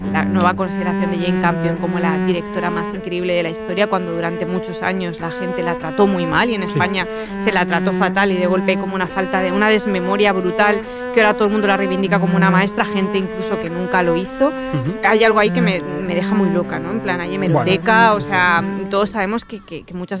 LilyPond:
\new Staff \with { instrumentName = "cello" } { \time 4/4 \tempo 4 = 101 g,4 g4 fis8 e8 fis4 | gis4 a2.~ | a8. b4 c'4 gis4 a16~ | a16 g8 fis4 g4. c'8.~ |
c'16 b4 a4 b4 c'8.~ | c'16 f4 gis4 a8. b4 | c'4 a4 f8 d8 g4 | c4 d8 e8 fis8 d8 g4 | }